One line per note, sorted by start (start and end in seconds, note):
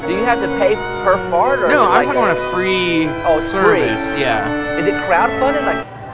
0.00 0.71 A#3
0.00 0.71 C#4
0.00 0.36 C#5
0.00 1.41 F#5
0.38 0.73 B4
0.71 1.08 G#3
0.71 3.01 F#4
0.71 1.43 A#4
1.10 1.42 F#3
1.42 3.01 B3
1.42 3.71 B4
1.42 3.00 D#5
3.00 4.43 E4
3.00 3.73 E4
3.00 4.41 G5
3.71 4.43 C#4
3.71 5.46 A4
4.43 5.11 D4
4.43 5.14 D4
4.43 5.14 F#5
5.11 5.82 A3
5.11 5.83 C#4
5.11 5.83 E5
5.46 5.82 G4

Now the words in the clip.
Do you have to pay per fart or? No, I'm like talking a- about a free Oh, it's free. service. Yeah. Is it crowdfunded, like